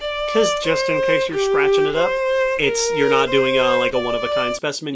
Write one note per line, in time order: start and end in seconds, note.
0.00 0.63 D5
0.63 1.29 C5
1.32 1.93 G4
1.93 2.59 C5
2.62 3.26 A#4
3.26 3.92 C5
3.92 4.58 D5